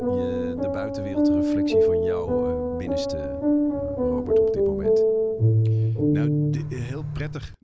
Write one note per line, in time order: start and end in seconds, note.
0.00 0.57 B3
0.57 1.14 C#4
1.14 1.70 D4
1.70 2.26 A3
2.27 2.84 B3
2.86 3.41 C#4
3.41 3.69 D4
3.69 3.96 C#4
3.96 4.25 B3
4.27 4.55 A3
4.55 4.83 G3
4.83 5.39 A3
5.39 5.95 A2
5.98 6.54 D3